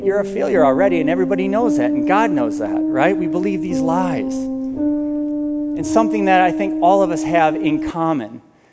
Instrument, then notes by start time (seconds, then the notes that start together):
tuba
0.00 G3
0.54 C4
1.59 D4
2.63 D#4
3.69 C4
4.76 D4
5.81 D#4